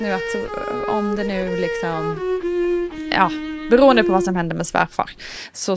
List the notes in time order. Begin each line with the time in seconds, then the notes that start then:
0.00 A#4
0.46 G#4
1.19 A#4
1.32 B4
1.46 A#4
1.92 G#4
2.16 F#4
2.41 F4
2.91 D#4
3.88 F4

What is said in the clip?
nu att så, om det nu liksom ja, beroende på vad som händer med svärfar så